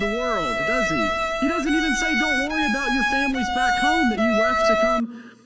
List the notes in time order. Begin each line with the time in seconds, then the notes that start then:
0.00 E5
1.65 F#5
2.49 G#5
3.34 F#5
4.17 E5